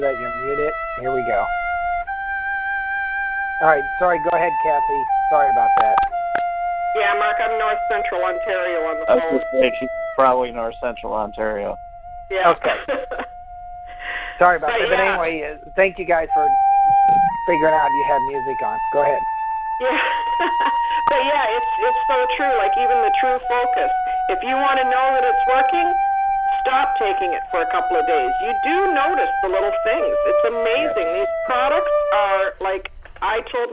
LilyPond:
\new Staff \with { instrumentName = "flute" } { \time 4/4 \tempo 4 = 59 e''4 f''4 g''2 | a''4 g''4 f''2 | e''2 f''2~ | f''1 |
g''4 ais''4 a''4. ais''8~ | ais''4 a''4 g''4 fis''4 | g''2. fis''4 | g''4 e''8 d''8 e''4 d''4 | }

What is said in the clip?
that you're muted. Here we go. All right. Sorry. Go ahead, Kathy. Sorry about that. Yeah, Mark. I'm North Central Ontario on the phone. I was say she's probably North Central Ontario. Yeah. Okay. Sorry about But that. But yeah. anyway, uh, thank you guys for figuring out you have music on. Go ahead. Yeah. but yeah, it's it's so true. Like even the true focus. If you want to know that it's working, stop taking it for a couple of days. You do notice the little things. It's amazing. These products are like I told